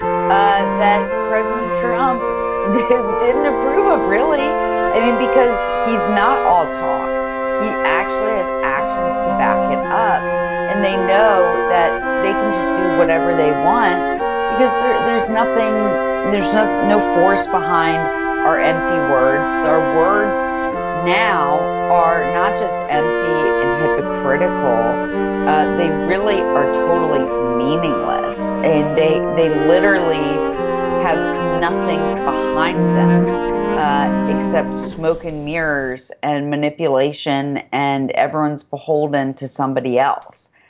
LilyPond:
<<
  \new Staff \with { instrumentName = "flute" } { \time 4/4 \tempo 4 = 55 c''2 d''4 c''4 | f''2 e''2 | f''4 gis''4 g''2 | f''4 g''4 e''4 f''4 |
g''2. f''4~ | f''4 d''2 ais'4 | c''4 d''4 dis''4 ais'4 | gis'4 g'4 f'4 dis'4 | }
  \new Staff \with { instrumentName = "saxophone" } { \time 4/4 a'8 ais'8 c''4. ais'16 a'16 g'4 | c''4 d''4 c''2~ | c''2 cis''4 c''4 | gis'4 cis''4 c''4 ais'4 |
g'4 c''2.~ | c''4 ais'4 a'4 g'4 | f'2 dis'8 f'8 g'4~ | g'8 f'4 dis'4 d'8 dis'4 | }
  \new Staff \with { instrumentName = "cello" } { \time 4/4 f'2. e'4 | f'8 g'8 gis'4 g'2 | c'4 f'2 e'4 | f'4 ais'4 g'4 f'4 |
e'2. a'4~ | a'4 f'4 d'2 | c'4 ais2 dis'8 cis'8 | c'8 d'16 c'16 ais8 c'8 f8 ais16 gis16 g4 | }
  \new Staff \with { instrumentName = "bassoon" } { \time 4/4 f8 g8 a8 f8 ais2 | a8 b4. c'2 | gis8 g8 f4 ais4 c'8 cis'8~ | cis'4 ais4 c'4 d'4 |
e'4 c'2 f4~ | f4 ais4 fis4 g4 | a4 ais8 gis8 g8 f8 dis4 | f4 g8 gis8 ais4 c4 | }
>>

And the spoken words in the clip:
uh, that President Trump didn't approve of, really. I mean, because he's not all talk, he actually has actions to back it up. And they know that they can just do whatever they want because there, there's nothing, there's no, no force behind our empty words. Our words now are not just empty and hypocritical. Uh, they really are totally meaningless, and they they literally have nothing behind them uh, except smoke and mirrors and manipulation, and everyone's beholden to somebody else.